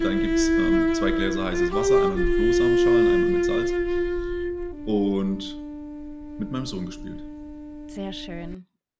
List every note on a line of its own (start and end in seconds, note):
0.00 1.49 E4
1.52 1.71 F4
1.71 2.14 G4
2.14 4.71 F4
4.71 8.55 D4